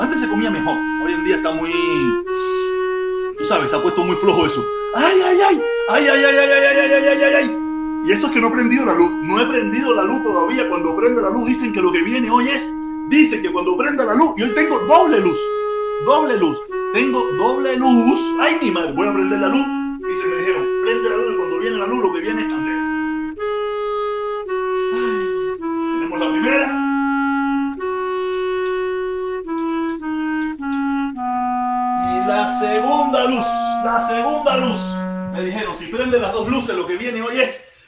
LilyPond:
\new Staff \with { instrumentName = "clarinet" } { \time 4/4 \tempo 4 = 54 dis'4. f'8 fis'4 gis'4~ | gis'4 ais'4 dis'2~ | dis'1~ | dis'4 gis'2 fis'4 |
e'4 cis'4 fis'2 | dis'4 gis'4 fis'4 e'8 dis'8 | cis'4 fis'4. e'8 dis'8 cis'8 | b2 ais4 fis4 | }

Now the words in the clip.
Antes se comía mejor, hoy en día está muy, tú sabes, se ha puesto muy flojo eso. ¡Ay, ay, ay! ¡Ay, ay, ay, ay, ay, ay, ay, ay, ay! ay! Y eso es que no he prendido la luz. No he prendido la luz todavía. Cuando prende la luz dicen que lo que viene hoy es, dicen que cuando prenda la luz, y hoy tengo doble luz, doble luz, tengo doble luz. Ay, mi madre, voy a prender la luz. Se me dijeron, prende la luz cuando viene la luz lo que viene es candela. Tenemos la primera. Y la segunda luz, la segunda luz. Me dijeron, si prende las dos luces, lo que viene hoy es